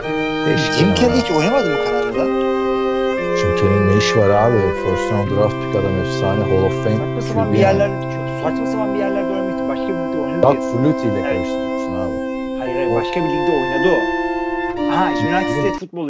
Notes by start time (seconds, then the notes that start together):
0.00 D#3 A#4 D#5 G5
1.07 A#3 D5 F5
1.58 G#4
2.11 C4 G4 C5 D#5
3.16 F3 G#4 D5
4.20 G3 G4 B4
4.73 F4 C5
5.24 C3 E4 G4
7.36 C5 G5
8.43 C4
12.64 F4 A5
13.68 E4
14.75 D4 D5 A#5